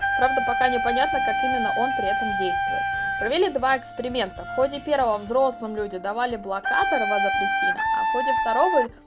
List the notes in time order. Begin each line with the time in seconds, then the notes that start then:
0.00 G5
3.33 F5
6.64 G5
7.77 A5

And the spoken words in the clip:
Правда, пока непонятно, как именно он при этом действует. Провели два эксперимента. В ходе первого взрослым люди давали блокатор вазопрессина, а в ходе второго